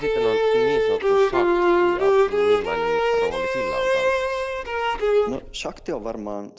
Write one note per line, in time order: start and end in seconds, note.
0.00 1.00 A4
1.01 1.33 G4
1.33 1.99 F4
1.99 2.31 G4
2.31 2.64 G#4
2.64 3.31 A#4
3.31 4.64 C5
4.65 4.98 A#4
4.99 5.33 G#4